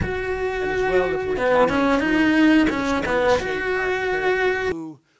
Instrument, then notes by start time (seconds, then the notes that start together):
cello
0.02 F#4
1.36 B3
1.68 C#4
1.99 D#4
2.69 C#4
3.05 B3
3.39 F#4